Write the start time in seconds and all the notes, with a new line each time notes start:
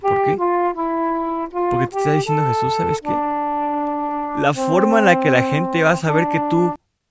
0.02 G4
0.36 F4
0.73 E4
1.50 F4
1.91 G4
2.24 A4
3.01 D4
4.52 C4
6.02 D4